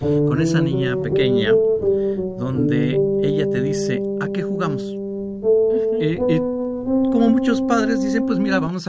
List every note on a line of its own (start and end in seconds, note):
0.01 0.35 D3
0.35 0.71 E3
0.71 1.07 F#3
1.10 1.44 G3
1.44 1.80 A3
1.81 2.16 G3
2.16 2.52 F#3
2.55 2.90 D3
2.90 5.42 G3
5.42 6.14 A3
6.18 6.85 B3
6.85 8.66 C4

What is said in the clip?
con esa niña pequeña, donde ella te dice, ¿a qué jugamos? y, como muchos padres dicen, pues mira, vamos